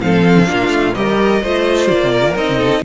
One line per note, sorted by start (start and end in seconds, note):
0.00 0.49 F3
0.00 0.45 C4
0.00 0.49 A4
0.00 0.94 F5
0.45 0.69 A#3
0.45 0.92 D4
0.45 0.95 F4
0.69 0.92 A3
0.94 1.42 G3
0.94 1.42 G4
0.94 1.42 A#4
0.94 1.87 D#5
1.42 1.88 A3
1.42 2.34 F4
1.42 2.11 C5
1.87 2.35 A#3
1.87 2.34 D5
2.11 2.58 A#4
2.34 2.82 C4
2.34 2.81 D#4
2.34 2.82 D#5
2.58 2.81 A4